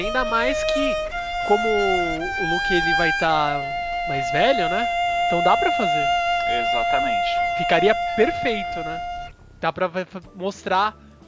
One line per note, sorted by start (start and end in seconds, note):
0.00 1.09 D#5
1.11 2.19 F5
2.19 3.28 G5
3.28 9.28 F5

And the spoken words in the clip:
Ainda mais que, como o Luke ele vai estar mais velho, né? Então dá pra fazer. Exatamente. Ficaria perfeito, né? Dá fa- mostrar